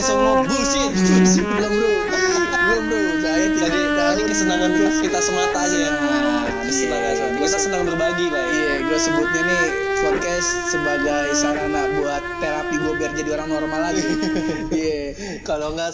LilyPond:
\new Staff \with { instrumentName = "cello" } { \time 4/4 \tempo 4 = 130 c'4 cis'4 fis4 gis8 gis'8~ | gis'8 fis'8 f'4 dis'2 | d'4 dis'2 gis'4 | d'2 g'2~ |
g'4 f'2 e'4 | f'4 g'4 f'2 | d'4 g'4 f'2~ | f'4 dis'2. | }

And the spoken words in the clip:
semua bullshit. Bullshit, belum bro. Belum bro. Saya tiga jadi tahun ini kesenangan podcast. kita semata aja ya. Kesenangan, kesenangan iya. Gua kita se- senang berbagi lah ya. Iya, gue sebutnya nih podcast sebagai sarana buat terapi gue biar jadi orang normal aja. Iya. kalau nggak